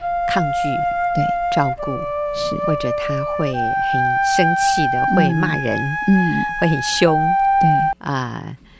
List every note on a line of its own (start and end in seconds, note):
0.00 1.76 F5
1.77 3.53 D5
3.53 5.28 G5
5.28 7.05 G#5
7.05 7.93 G5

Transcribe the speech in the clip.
抗拒对。照顾是，或者他会很生气的，会骂人，嗯，会很凶，对。啊、呃，